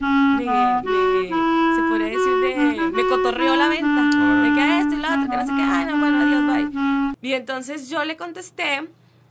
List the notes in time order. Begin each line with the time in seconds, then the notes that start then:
0.00 C#4
0.43 B3
0.83 F#4
1.29 E4
2.10 F#4
2.53 D4
2.74 E4
2.91 F#4
3.35 E4
3.78 D4
5.06 C#4
5.25 B3
5.44 C#4
5.88 D4
6.71 C#4